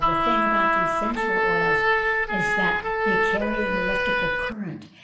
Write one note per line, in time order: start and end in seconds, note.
0.01 1.14 E4
1.15 2.27 A4
2.27 2.83 G#4
2.83 3.40 A4
3.40 4.52 B4